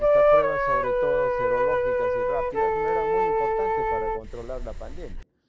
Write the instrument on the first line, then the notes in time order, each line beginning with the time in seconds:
flute
0.00 D5
0.42 C#5
0.83 B4
2.54 A4